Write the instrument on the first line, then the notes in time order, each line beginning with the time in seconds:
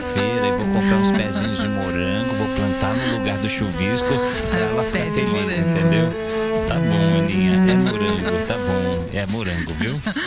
cello
0.00 B3
0.61 G3
1.23 C4
3.74 B3
4.33 A3
4.92 G#3
5.55 E3
6.11 A3
6.71 E3
7.32 F#3
7.88 G#3
8.20 A3
8.47 B3